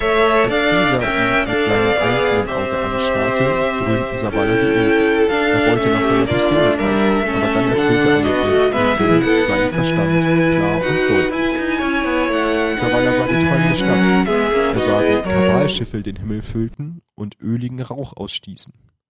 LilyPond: <<
  \new Staff \with { instrumentName = "violin" } { \time 4/4 \tempo 4 = 122 e''4 f''4 g''4 f''4~ | f''4 e''2.~ | e''8. g''2 f''4 e''16~ | e''8. d''4 e''2 fis''16~ |
fis''8. dis''4 e''4 fis''4 gis''16~ | gis''2 fis''4 gis''4~ | gis''4 fis''2 gis''4 | fis''4 e''4 dis''4 cis''4 | }
  \new Staff \with { instrumentName = "violin" } { \time 4/4 cis''4 d''4 e''4 d''4~ | d''4 c''2.~ | c''8. a'2.~ a'16~ | a'16 g'8 f'4 ais'4 a'4~ a'16~ |
a'8. fis'4 b'8 gis'8 a'8 b'8.~ | b'1 | cis''2 b'2~ | b'8 ais'8 gis'4 fis'8 gis'8 ais'4 | }
  \new Staff \with { instrumentName = "viola" } { \time 4/4 a'2 ais'4 a'4 | gis'4 g'2.~ | g'8. e'2 d'4 cis'16~ | cis'8. d'2 cis'4 d'16~ |
d'4~ d'16 fis'8 b8 e'4 dis'8 e'16~ | e'2 fis'4 e'4~ | e'2 dis'4 e'8 dis'8 | cis'4 b8 cis'8 dis'8 e'8 fis'4 | }
  \new Staff \with { instrumentName = "cello" } { \time 4/4 a4 d'4 cis'4 d'8 c'8 | b4 c'2.~ | c'8. cis'2 d'4 a16~ | a8. ais8 a8 g4 a4 d16~ |
d8. b8 a8 gis8 fis16 e16 b4 e16~ | e2 dis'4 e'8 dis'8 | cis'8 b8 a4 b4 e4 | fis4 gis8 ais8 b4 fis4 | }
>>